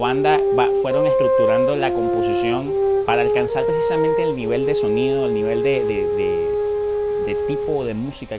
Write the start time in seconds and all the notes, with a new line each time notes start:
0.00 G4
0.87 C5
1.73 F4
2.64 G4
3.04 G#4
3.48 A#4
4.39 G#4